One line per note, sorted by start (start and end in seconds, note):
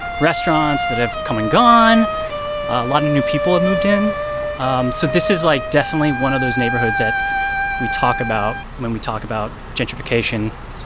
0.00 1.12 F5
1.12 2.28 D#5
2.29 4.60 D5
4.61 5.75 D#5
5.75 8.63 G5